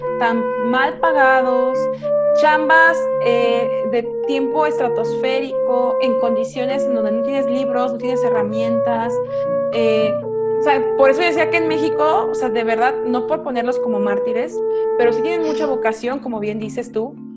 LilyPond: \new Staff \with { instrumentName = "horn" } { \time 4/4 \tempo 4 = 120 b'2 c''2 | d''4 c''2. | ais'2. c''4~ | c''4 cis''2. |
b'4 cis''4 b'8 cis''4 d''8~ | d''8 a'2.~ a'8~ | a'2. b'4~ | b'4 a'2. | }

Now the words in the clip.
tan mal pagados, chambas eh, de tiempo estratosférico, en condiciones en donde no tienes libros, no tienes herramientas. Eh, o sea, por eso decía que en México, o sea, de verdad, no por ponerlos como mártires, pero sí tienen mucha vocación, como bien dices tú,